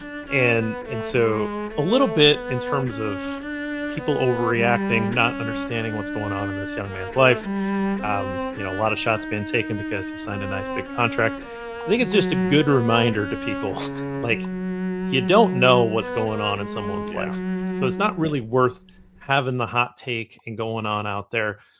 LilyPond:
\new Staff \with { instrumentName = "cello" } { \time 4/4 \tempo 4 = 105 d'8 cis'8 b8 a8 gis4 a4 | b4 cis'4 d'4 b4 | g4 cis'4 d'2 | ais8 a8 g4 c'4 d'8 dis'8~ |
dis'2 c'4 cis'4 | ais4 fis4 b4 cis'4 | cis4 fis2. | b8 ais8 gis4 fis2 | }